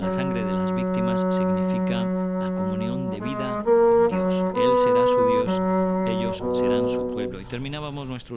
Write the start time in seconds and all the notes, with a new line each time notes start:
0.00 F#3
3.19 G#3
3.64 A#3
4.10 F#3
4.52 B3
5.45 F#3
6.38 B2